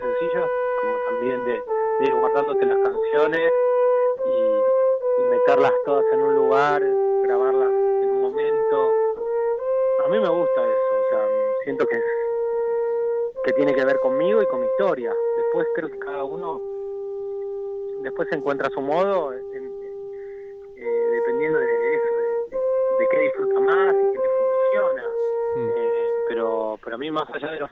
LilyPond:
\new Staff \with { instrumentName = "horn" } { \time 4/4 \tempo 4 = 72 b'2 a'4 g'8 a'8 | b'4 c''4 b'4 a'4 | g'2 a'4 ais'8 c''8~ | c''2 ais'2 |
c''2 ais'4 g'4~ | g'1~ | g'4 ais'2 c''4 | g'4 c''4 ais'2 | }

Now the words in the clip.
sencillos, como también de, ir guardándote las canciones y meterlas todas en un lugar, grabarlas en un momento. A mí me gusta eso, o sea, siento que que tiene que ver conmigo y con mi historia. Después creo que cada uno después encuentra su modo en- eh, dependiendo de eso, de, de- de qué disfruta más y qué le funciona. Mm. Eh, pero, pero a mí más allá de los